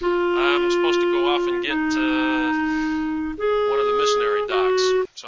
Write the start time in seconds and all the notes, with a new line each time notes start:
0.01 F4
1.66 D#4
3.37 G#4
4.48 F#4